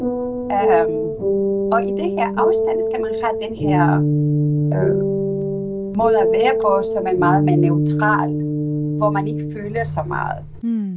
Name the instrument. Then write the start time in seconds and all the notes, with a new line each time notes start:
tuba
0.00 B3
0.58 A3
1.19 G3
2.36 A3
3.59 D3
4.78 G3
5.99 A3
7.17 D3